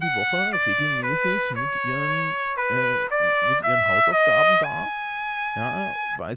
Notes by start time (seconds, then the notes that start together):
0.00 F#5
0.52 D5
1.02 B4
1.55 C#5
2.57 B4
3.10 D5
3.63 E5
4.12 D#5
4.63 G#5